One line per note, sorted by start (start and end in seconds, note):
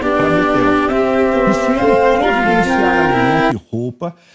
0.00 0.88 B3
0.00 0.91 D4
0.00 1.75 G4
0.00 0.88 D5
0.88 1.32 C4
0.88 2.23 C4
0.88 1.76 E5
1.33 1.77 B3
1.75 2.21 A3
1.75 2.19 C5
1.75 2.65 F5
2.20 2.42 G3
2.20 3.12 F4
2.20 2.42 A#4
2.42 2.63 F3
2.42 2.66 A4
2.63 3.52 C4
2.63 3.52 A#4
2.63 3.52 G5
3.12 3.52 E4